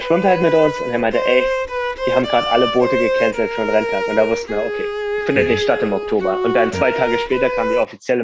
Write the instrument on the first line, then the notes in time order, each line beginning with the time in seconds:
violin
0.00 B4
1.11 C5
1.68 B4
1.97 C5
2.23 D5
2.80 C5
3.32 A#4
4.47 G#4
6.20 F#4
6.72 A#4
7.30 B4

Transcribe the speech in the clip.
schwimmt halt mit uns und er meinte, ey, die haben gerade alle Boote gecancelt für den Renntag. Und da wussten wir, okay, findet nicht statt im Oktober. Und dann zwei Tage später kam die offizielle